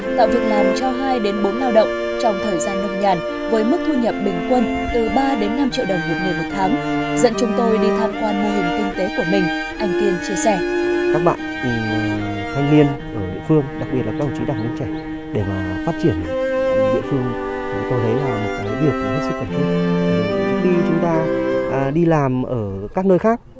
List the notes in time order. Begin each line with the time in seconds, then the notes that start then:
0.00 A3 C4 F4 C5
0.80 A#3 D5
3.28 D4
4.07 A3 C4 F5
4.87 A#3 D4 A#4
5.68 D#3 D#4 G5
6.49 D3 D4 F5
7.31 G3 G4 D#5
8.10 A#3 D4 F5
8.93 D#4 G5
9.74 D4 F4 G#5
10.19 D#4
10.55 F4
11.34 D#4 G5
12.19 A#3 F5
12.57 D4
12.97 D#3 D#4 G5
15.39 D#4
16.24 C4 C5
17.00 B3 D4 G4
18.24 F5
18.66 C4 E5
19.47 F3 A4 D5
20.27 G3 B3 G4
20.71 F4
21.08 C3 G3 E4 C5